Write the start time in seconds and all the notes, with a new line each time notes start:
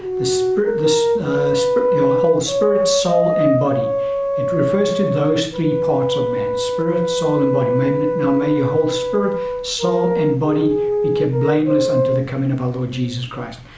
0.00 F#4
0.63 A#4
1.22 B4
2.45 C#5
3.06 D#5
3.66 C#5
5.52 B4
9.78 A#4
10.43 G#4
11.32 A#4
11.65 C5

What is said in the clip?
the spirit, the uh, spirit, you know, whole spirit, soul, and body. It refers to those three parts of man spirit, soul, and body. May, now may your whole spirit, soul, and body be kept blameless unto the coming of our Lord Jesus Christ.